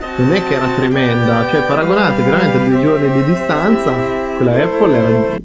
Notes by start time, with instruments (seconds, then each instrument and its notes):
0.00 cello C4 F#4, saxophone D#5, violin A5
0.91 cello B3 G4, saxophone D5, violin G5
1.81 cello G3, saxophone B4, violin F5
2.71 cello C4, saxophone C5, violin E5
3.60 cello E4, saxophone G4
4.50 cello A3, saxophone A4, violin C5